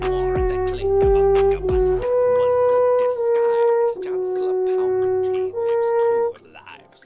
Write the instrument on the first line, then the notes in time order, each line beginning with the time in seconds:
horn
0.00 F#4
0.80 G4
1.60 F#4
1.99 B4
3.16 A#4
3.96 F#4
5.53 A#4